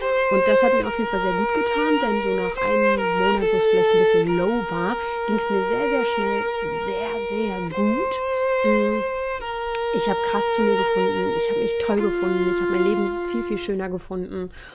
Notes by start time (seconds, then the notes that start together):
0.00 C5
0.83 A#4
2.55 C5
2.97 A#4
3.40 A4
4.27 A#4
7.71 C5
9.40 A#4
11.98 F4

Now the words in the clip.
Und das hat mir auf jeden Fall sehr gut getan, denn so nach einem Monat, wo es vielleicht ein bisschen low war, ging es mir sehr, sehr schnell sehr, sehr gut. Mm ich habe krass zu mir gefunden, ich habe mich toll gefunden, ich habe mein Leben viel, viel schöner gefunden